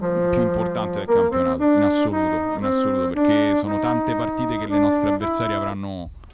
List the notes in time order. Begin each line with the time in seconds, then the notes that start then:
0.00 F3
1.06 A#3
1.30 C4
1.58 D4
2.11 D#4
2.61 C4
3.14 D4
3.65 D#4
4.69 D4
5.20 E4